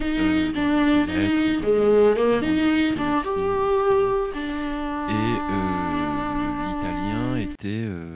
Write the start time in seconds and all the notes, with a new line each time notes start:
0.00 D#4
0.55 D4
1.07 D#4
1.62 G#3
2.16 A#3
2.41 D#4
2.97 D4
3.24 G4
4.33 D4